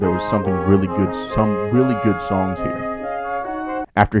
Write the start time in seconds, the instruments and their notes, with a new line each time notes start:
0.00 tuba G#3, trombone D#4, saxophone G#4, flute C5
0.40 tuba A#3, trombone C#4, saxophone G4, flute C#5
0.84 trombone C4, tuba C4, saxophone G#4, flute D#5
1.07 trombone D#4
1.28 tuba G#3, trombone G#4, saxophone C5
1.72 tuba C#4, saxophone C#5, flute F5
2.56 tuba C4, flute D#5, saxophone D#5
3.00 tuba C#4, flute F5
3.21 saxophone C#5
3.43 tuba D#4, trombone F#4, flute F#5
3.65 saxophone C5